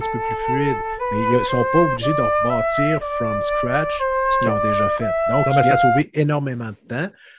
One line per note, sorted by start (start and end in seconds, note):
0.00 0.99 A4
0.99 1.47 B4
1.47 1.97 C5
2.01 2.49 D5
2.49 2.99 E5
3.00 3.99 D5
3.99 4.48 C5
4.48 4.98 D5
5.00 5.50 E5
5.50 6.00 F5